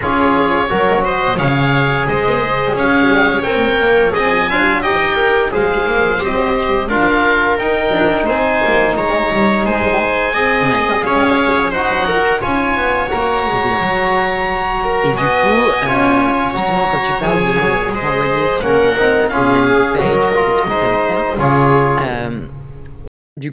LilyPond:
<<
  \new Staff \with { instrumentName = "oboe" } { \time 4/4 \tempo 4 = 87 cis''4. dis''8 f''4 dis''4 | f''4 g''4 gis''4 g''4 | f''4 dis''4 f''4 g''4 | gis''4 ais''4 gis''2 |
f''4 fis''4 gis''4 ais''4~ | ais''2 gis''2 | ais''4 gis''4 dis''4 fis''4 | f''4 dis''2 cis''4 | }
  \new Staff \with { instrumentName = "viola" } { \time 4/4 gis'4 ais'8 c''8 cis''4 c''4 | cis''2 dis''8 f''8 dis''8 ais'8 | c''2 ais'2 | c''4 cis''4 c''4 dis''4 |
cis''4 c''8 ais'8 cis''2~ | cis''4. ais'8 dis''4 cis''4~ | cis''2 c''4 ais'4 | gis'4 ais'4 c''4 gis'4 | }
  \new Staff \with { instrumentName = "trombone" } { \time 4/4 f'4 fis'4 gis'2~ | gis'4 ais'4 gis'8 f'8 g'4 | gis'4 g'4 f'4 dis'4~ | dis'2. gis'4~ |
gis'4 fis'4 f'4 fis'4~ | fis'2. f'4 | fis'4 gis'2 cis'8 dis'8 | f'8 gis'8 fis'8 f'8 dis'4 f'4 | }
  \new Staff \with { instrumentName = "double bass" } { \time 4/4 cis'4 fis4 cis4 gis4 | cis'4 c'8 ais8 c'8 d'8 dis'4 | gis8 ais8 c'4 d'4 dis'8 d'8 | c'8 ais8 gis8 g8 gis4 c'4 |
cis'4 dis'4 cis'8 b8 ais8 gis8 | fis2 b4 cis'4 | fis4 f8 fis8 gis4 ais8 c'8 | cis'4 fis4 gis4 cis4 | }
>>